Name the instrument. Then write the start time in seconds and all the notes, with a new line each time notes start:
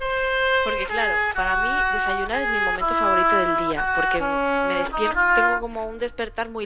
oboe
0.00 C5
0.88 G#4
1.34 F#4
2.31 G#4
2.79 E4
3.76 F#4
4.19 C#4
4.92 D#4
5.14 F4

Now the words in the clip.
Porque claro, para mí desayunar es mi momento favorito del día, porque me despierto, tengo como un despertar muy